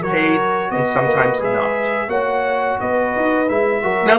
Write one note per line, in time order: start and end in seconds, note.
0.00 0.70 F#3
0.00 1.38 F#4
0.00 0.69 A#4
0.00 0.71 C#5
0.70 1.04 B3
0.70 2.09 B4
0.70 1.40 D#5
1.05 1.39 A#3
1.38 2.07 G#3
1.38 2.07 G#4
1.38 2.09 E5
2.07 2.76 A#3
2.07 3.46 F#4
2.07 2.78 C#5
2.07 2.78 F#5
2.79 3.15 B3
2.79 3.82 B4
2.79 3.48 D#5
3.16 3.49 D#4
3.48 3.83 G#3
3.48 3.82 E4
3.48 4.14 E5
3.82 4.14 F#3
3.82 4.14 F#4
3.82 4.14 A#4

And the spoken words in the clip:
paid and sometimes not. Now